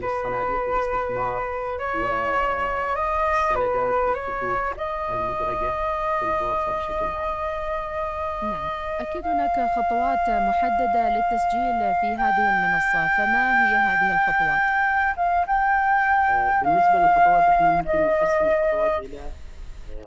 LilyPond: \new Staff \with { instrumentName = "flute" } { \time 4/4 \tempo 4 = 101 b'2. cis''4~ | cis''4 dis''4 b'4 cis''4 | dis''1~ | dis''2.~ dis''8 f''8~ |
f''1~ | f''8 g''2.~ g''8~ | g''4. f''8 g''2 | f''2 dis''2 | }